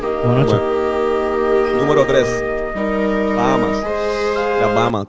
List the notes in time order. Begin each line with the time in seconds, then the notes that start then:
0.00 D#3 A#3 G4 D#5
2.74 G3 D#4 A#4
3.81 G#3 G#4 C5
4.34 F5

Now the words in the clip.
Buenas noches. Bueno, número 3. Buenas noches. Bahamas. Las Bahamas.